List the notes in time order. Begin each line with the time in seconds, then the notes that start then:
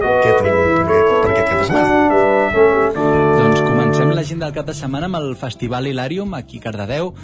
0.00 B3 F#4 B4 D#5
0.22 A3
0.43 G#3 E4 E5
0.65 E3
0.86 A3 A4 C#5
1.08 B3
1.25 C#4 E5
1.50 G4
1.68 D4 F#4 F#5
2.09 G3 B4 E5
2.52 A3 C#4 A4
2.71 G4
2.93 D3 A3 F#4 D5